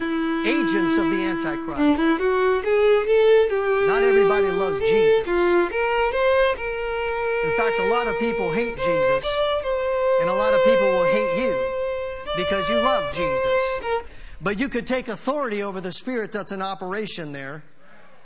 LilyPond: \new Staff \with { instrumentName = "violin" } { \time 4/4 \tempo 4 = 137 e'1 | d'8 e'8 fis'4 gis'4 a'4 | g'2. a'4 | f'4 ais'4 c''4 ais'4~ |
ais'1 | c''4 d''4 c''2~ | c''1 | d''2 c''4. ais'8 | }